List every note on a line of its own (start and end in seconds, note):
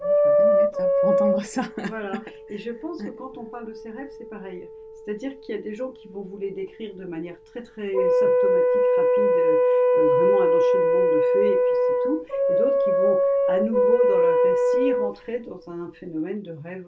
0.00 0.72 D5
0.73 1.43 C#5
1.43 7.93 A4
7.93 12.27 B4
12.29 13.72 C#5
13.72 15.16 B4